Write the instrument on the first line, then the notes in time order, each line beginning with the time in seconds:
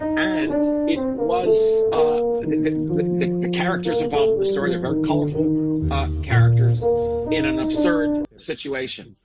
tuba
0.00 D#4
0.49 D4
0.96 C4
1.17 A#3
1.45 A3
1.94 A#3
2.43 D#3
2.89 F3
3.85 A#3
4.13 A3
4.36 G3
4.61 F3
4.86 D#3
5.06 D3
5.34 D#3
5.81 D#2
6.29 A#2
6.81 A#3
7.25 D#4
7.75 D4